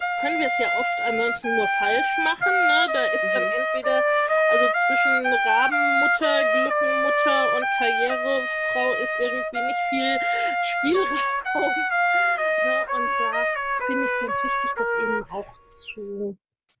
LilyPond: \new Staff \with { instrumentName = "trumpet" } { \time 4/4 \tempo 4 = 126 f''2. g''4~ | g''4 f''4 dis''2 | d''4 dis''4 f''4 g''4 | f''4 dis''4 d''2 |
g''4 dis''2. | f''2. cis''4 | fis''4 f''4 dis''4 cis''4 | dis''8 cis''8 b'4 cis''4 ais'4 | }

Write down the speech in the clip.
können wir es ja oft ansonsten nur falsch machen. Ne? Da ist mhm. dann entweder, also zwischen Rabenmutter, Gluckenmutter und Karrierefrau ist irgendwie nicht viel Spielraum. ne? Und da finde ich es ganz wichtig, das eben auch zu,